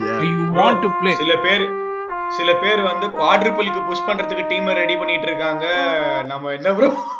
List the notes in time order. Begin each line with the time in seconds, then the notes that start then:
0.00 G4
0.54 F4
1.57 G4
2.09 F4
3.15 D#4
3.66 F4
4.16 D#4
5.74 C#4
5.98 D#4